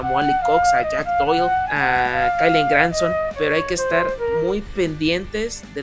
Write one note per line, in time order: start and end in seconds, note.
0.00 0.41 F#5
0.41 0.82 F5
0.82 1.03 D#5
1.05 1.25 F5
1.25 1.66 F#5
1.66 1.77 G#5
1.78 2.09 F#5
2.11 2.90 F5
2.90 3.32 D#5
3.34 3.76 C#5
3.76 4.17 C5
4.17 4.59 A#4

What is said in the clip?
Wally Cox, a Jack Doyle, a Kylen Granson, pero hay que estar muy pendientes de